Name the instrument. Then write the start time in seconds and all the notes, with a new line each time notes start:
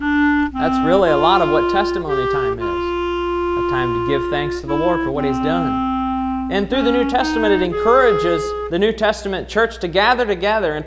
clarinet
0.00 D4
0.51 C4
1.03 F4
2.05 G4
2.57 F4
4.64 E4
5.12 C4
6.68 C#4
7.16 D#4
7.68 G#4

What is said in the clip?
That's really a lot of what testimony time is a time to give thanks to the Lord for what He's done. And through the New Testament, it encourages the New Testament church to gather together and